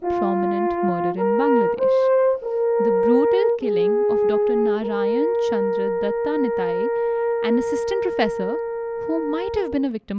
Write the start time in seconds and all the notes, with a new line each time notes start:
0.01 F4
1.17 A#4
1.78 C5
2.42 A#4
3.60 G#4
4.81 A#4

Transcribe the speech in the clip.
prominent murder in Bangladesh. The brutal killing of Dr. Narayan Chandra Datta Nitai, an assistant professor who might have been a victim